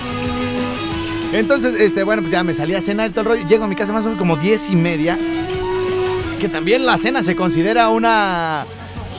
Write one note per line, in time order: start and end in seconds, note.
0.00 0.78 B3
0.78 3.12 E4
3.14 5.06 D4
5.06 5.45 E4
5.45 6.22 F#4
6.22 8.37 E4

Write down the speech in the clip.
Entonces, este, bueno, pues ya me salí a cenar y todo el rollo. Llego a mi casa más o menos como diez y media. Que también la cena se considera una